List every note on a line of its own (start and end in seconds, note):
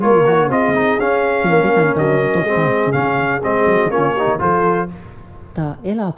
0.00 0.49 A#3
0.00 0.24 F4
0.00 0.51 A#4
0.00 0.50 C#5
0.26 0.50 F#4
0.49 0.98 C4
0.49 0.74 F4
0.49 1.49 G#4
0.49 0.99 D#5
0.74 0.99 D#4
0.99 1.48 C#4
0.99 2.47 C#4
0.99 1.97 F5
1.49 1.98 A#3
1.49 2.45 A#4
1.97 2.43 F#3
1.97 2.92 D#5
2.43 2.92 G#3
2.43 2.92 C4
2.43 3.66 G#4
2.92 3.42 C#3
2.92 3.41 C#4
2.92 3.41 F5
3.42 3.90 G#3
3.42 3.91 C4
3.42 3.90 D#5
3.66 3.90 F#4
3.90 4.39 A#3
3.90 4.15 C#4
3.90 4.12 F4
3.90 4.39 C#5
4.12 4.39 D#4
4.12 4.37 G4
4.39 4.88 F3
4.39 4.87 F4
4.39 4.89 A4
4.39 4.89 C5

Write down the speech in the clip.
null halvustamist, siin on pigem ta toob kaastundele, ta lihtsalt ei oska paremini. ta elab